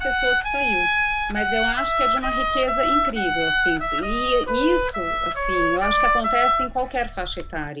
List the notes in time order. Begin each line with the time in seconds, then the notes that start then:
0.00 F#5
0.44 G#5
1.35 F#5
1.76 E5
2.21 D#5
2.66 E5
3.15 F#5
3.79 E5
4.01 D#5
4.46 B4
4.93 E5
5.35 C#5
5.80 D5
6.23 E5